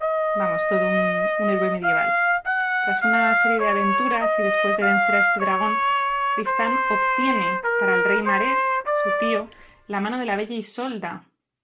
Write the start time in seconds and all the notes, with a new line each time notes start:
0.00 D#5
1.82 F5
2.44 F#5
3.01 F5
3.59 C#5
4.21 D#5
4.81 F5
5.39 C#5
6.45 C5
7.63 A#4
8.25 C5
8.85 D5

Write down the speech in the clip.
Vamos, todo un héroe medieval. Tras una serie de aventuras y después de vencer a este dragón, Tristán obtiene para el rey Marés, su tío, la mano de la bella Isolda,